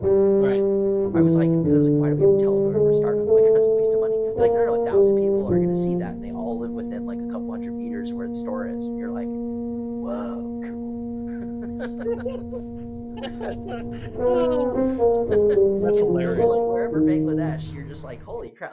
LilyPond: \new Staff \with { instrumentName = "tuba" } { \time 4/4 \tempo 4 = 110 g2 e4 d4 | g4 gis4 a2 | ais4 g4 f4 ais4~ | ais1~ |
ais1~ | ais1~ | ais2 b4 c'8 ais8 | gis8 g8 gis8 f8 ais4 dis4 | }